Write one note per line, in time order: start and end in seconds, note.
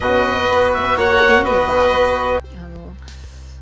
0.00 0.48 B2
0.00 2.40 F#4
0.00 0.97 B4
0.00 0.71 D#5
0.49 0.96 B3
0.73 0.97 E5
0.96 1.44 A#3
0.96 1.43 C#5
0.96 1.44 F#5
1.43 2.40 B3
1.43 2.40 B4
1.43 2.40 D#5